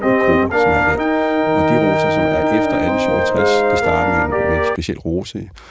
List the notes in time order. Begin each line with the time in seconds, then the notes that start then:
0.00 C4 G4 D#5
0.49 A#3 D4 A#4 F5
0.96 D#4 G5
1.43 D#3
2.40 D#4
2.62 D4
2.85 C4 C5
3.08 A#3
3.35 G#3 F5
3.80 A#3 D4 A#4
4.30 G4 D5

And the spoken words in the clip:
grupper, som er der. Og de roser, som er efter 1867, det starter med en, med en speciel rose,